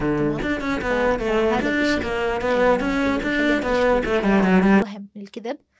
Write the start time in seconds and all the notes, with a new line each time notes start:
0.00 D3
0.42 D4
0.60 C#4
0.81 B3
1.19 A3
1.61 D4
2.02 A#3
2.41 B3
2.79 C#4
3.22 D4
3.62 B3
4.05 A3
4.22 G3
4.43 F#3
4.63 G3